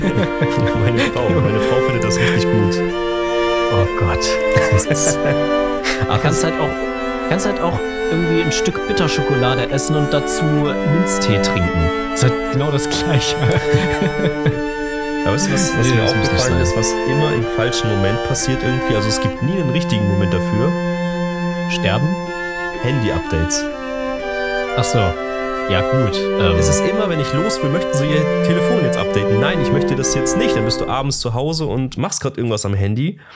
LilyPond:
<<
  \new Staff \with { instrumentName = "violin" } { \time 4/4 \tempo 4 = 62 ais'4 c''2 d''4 | c''4 d''4 e''2 | fis''4 g''4 fis''4 e''4~ | e''4 fis''2 a''4 |
g''4 a''4 g''2 | a''1~ | a''4 g''8 f''8 e''4 d''4 | e''8 d''2~ d''8 c''4 | }
  \new Staff \with { instrumentName = "violin" } { \time 4/4 f'4. g'8 a'4 ais'4 | c''4 g'2. | a'4 g'4 fis'4 b'4 | a'1 |
c''2 d''4 c''4~ | c''1 | d''2~ d''8 c''8 b'4 | c''2 b'4 g'4 | }
  \new Staff \with { instrumentName = "viola" } { \time 4/4 d'4 c'4 f'2~ | f'8 dis'8 d'4 c'2~ | c'4 d'2. | cis'4 d'2. |
e'4 f'2 e'4 | f'1~ | f'4 g'2.~ | g'4 a'4 g'8 f'8 e'4 | }
  \new Staff \with { instrumentName = "cello" } { \time 4/4 ais4 a4 f4 ais4 | a4 b4 c'4 b4 | a4 b4 a4 g4 | a4 d2 d'4 |
c'8 ais8 a4 ais4 c'4 | f2. f'8 e'8 | d'8 c'8 b4 c'4 g4 | c'4 f4 g4 c4 | }
>>